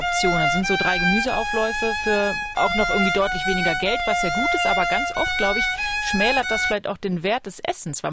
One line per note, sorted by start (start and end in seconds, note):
0.00 0.62 F5
0.62 1.27 G5
1.28 2.55 G#5
2.55 3.20 F5
3.21 3.85 F#5
3.85 5.13 F5
5.13 5.77 F#5
5.77 6.41 G#5
6.42 6.74 F#5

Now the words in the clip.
Optionen. Dann sind so drei Gemüseaufläufe für auch noch irgendwie deutlich weniger Geld, was ja gut ist, aber ganz oft, glaube ich, schmälert das vielleicht auch den Wert des Essens, weil